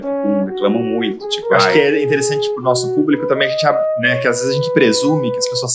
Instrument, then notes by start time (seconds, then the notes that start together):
horn
0.01 C#4
0.47 F#4
1.20 G#4
1.42 A#4
1.88 G#4
2.61 F#4
3.10 B4
3.33 D#5
4.04 C#5
4.27 B4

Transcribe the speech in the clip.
ficam, reclamam muito. Tipo, Acho que é interessante para o nosso público também a gente, né? Que às vezes a gente presume que as pessoas